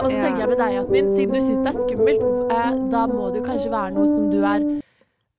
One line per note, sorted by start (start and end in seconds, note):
0.00 0.43 C4
0.43 0.87 B3
0.89 1.29 G3
1.29 1.73 C4
1.74 1.96 B3
1.97 2.19 A3
2.19 2.63 B3
2.63 3.06 C4
3.07 3.50 B3
3.50 3.94 C#4
3.94 4.81 D4